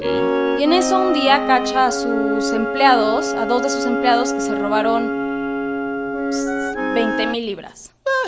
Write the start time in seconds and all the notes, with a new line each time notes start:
0.00 A#3 C#4 F#4 C#5
0.61 C4 D#4 D#5
1.23 G#3 G#4
1.83 C#4 F5
3.06 C#3
6.11 C#4
6.45 F#5
6.73 C4 D#4 G#5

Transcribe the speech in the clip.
Y en eso un día cacha a sus empleados, a dos de sus empleados que se robaron 20 mil libras.